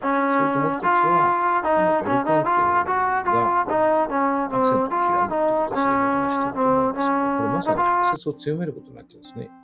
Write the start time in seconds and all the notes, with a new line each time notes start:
0.02 C#4
0.83 F4
1.63 D#4
2.06 C#4
2.25 D#4
2.45 F4
2.86 F#4
3.25 F4
3.69 D#4
4.09 C#4
4.50 C4
4.90 F4
5.29 D#4
5.73 C#4
6.54 C4
6.94 C#4
7.65 D#4
7.77 F4